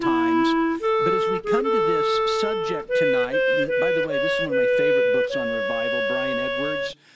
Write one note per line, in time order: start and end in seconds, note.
0.00 0.80 E4
0.80 1.41 A4
1.44 1.62 G#4
1.62 2.85 A4
2.88 3.29 B4
3.29 3.67 C5
3.67 4.08 B4
4.08 4.49 C#5
4.49 5.29 B4
5.29 6.93 C#5